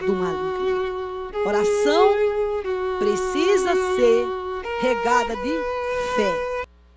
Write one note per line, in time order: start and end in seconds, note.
0.00 1.32 F#4
1.32 2.64 G#4
2.64 4.63 F#4
4.63 5.30 A#4
5.33 6.64 B4